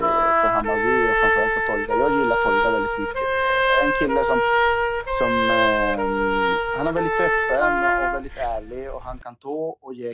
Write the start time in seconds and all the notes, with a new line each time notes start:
0.00 E4
0.63 A4
1.88 A#4
3.15 C5
4.08 A#4
5.06 C5
5.97 A#4
6.95 A4
7.58 F4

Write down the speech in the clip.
för Hammarby och framförallt för Tolga. Jag gillar Tolga väldigt mycket. En kille som som eh, han är väldigt öppen och väldigt ärlig och han kan ta och ge